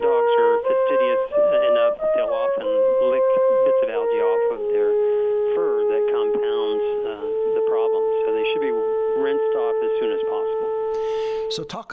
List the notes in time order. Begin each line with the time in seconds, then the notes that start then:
0.00 A#4
0.63 C5
1.31 D5
1.98 D#5
2.28 C#5
2.62 C5
3.92 A#4
4.56 G#4
7.19 A4